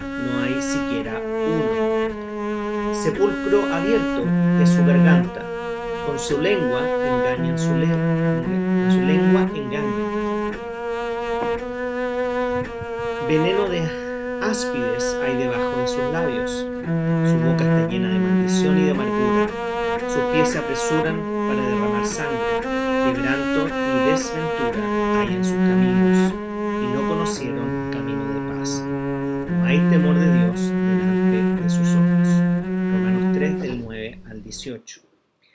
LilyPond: \new Staff \with { instrumentName = "cello" } { \time 4/4 \tempo 4 = 57 cis'4 a4 gis4 cis'4 | f4 ais4 b4 e4 | fis4 gis4 ais4 b4 | ais4 b2. |
e4 fis4 gis8 ais8 b8 ais8 | gis4 ais8 c'8 cis'8 c'8 ais8 gis8 | fis4 gis4 cis2 | f4 fis4 f4 fis4 | }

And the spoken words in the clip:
no hay siquiera uno. Sepulcro abierto es su garganta, con su lengua engañan su, lengua con su lengua engañan. Veneno de áspides hay debajo de sus labios. Su boca está llena de maldición y de amargura. Sus pies se apresuran para derramar sangre. Quebranto y desventura hay en sus caminos, y no conocieron camino de paz. No hay temor de Dios delante de sus ojos. Romanos 3 del 9 al 18.